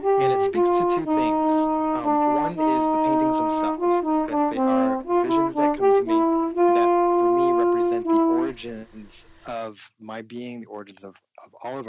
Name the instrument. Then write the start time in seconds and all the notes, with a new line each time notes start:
saxophone
0.00 G4
0.50 F4
1.02 D#4
2.00 D4
2.53 D#4
3.77 F4
4.02 D#4
4.28 D4
4.52 C4
5.04 F4
5.25 E4
5.52 D4
5.77 G4
6.03 E4
6.52 F4
8.02 E4